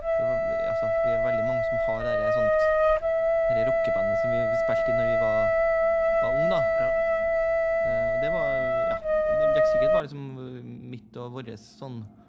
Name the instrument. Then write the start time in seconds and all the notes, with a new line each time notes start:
flute
0.00 E5
1.98 D#5
3.00 E5
9.01 D#5